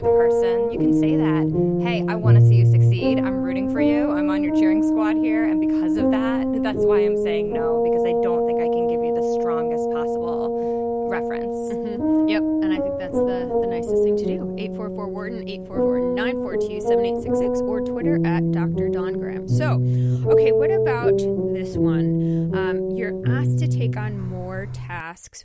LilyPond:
\new Staff \with { instrumentName = "tuba" } { \time 4/4 \tempo 4 = 80 ais4 dis4 f4 ais,4 | c'4 d'4 dis'2 | c'4 gis4 ais2~ | ais1 |
dis'4 cis'8 b8 ais8 gis8 fis4~ | fis4 b4 gis8 ais8 b4 | e4 fis4 b,4 a4 | g8 fis8 e4 fis4 b,4 | }